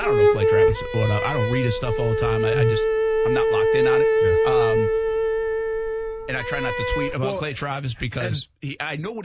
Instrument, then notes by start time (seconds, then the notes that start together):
viola
0.01 G#4
0.39 A4
0.74 B4
1.84 A4
6.39 B4